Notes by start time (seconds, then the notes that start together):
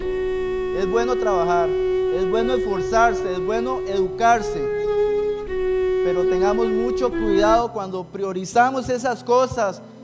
0.00 F#4
4.37 G#4
5.47 F#4
7.10 E4